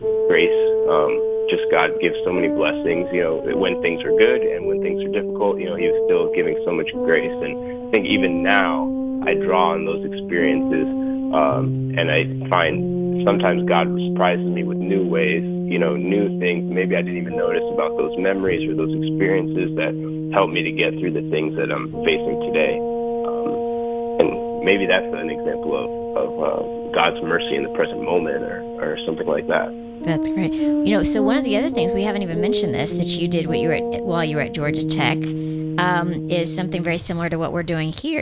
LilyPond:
\new Staff \with { instrumentName = "tuba" } { \time 4/4 \tempo 4 = 52 a2 d'8 cis'8 b8 a8 | g4 a4 b4 c'4 | g4 c'4 c4 f4~ | f2. ais4 |
dis2. ais4~ | ais1~ | ais2 dis'8 d'8 c'8 ais8 | gis8 f8 ais4 dis2 | }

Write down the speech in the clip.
grace. Um, just God gives so many blessings, you know, when things are good and when things are difficult, you know, he was still giving so much grace. And I think even now I draw on those experiences. Um, and I find sometimes God surprises me with new ways, you know, new things maybe I didn't even notice about those memories or those experiences that help me to get through the things that I'm facing today. Um, and maybe that's an example of of uh, God's mercy in the present moment, or or something like that. That's great. You know, so one of the other things we haven't even mentioned this that you did what you were at, while you were at Georgia Tech um, is something very similar to what we're doing here.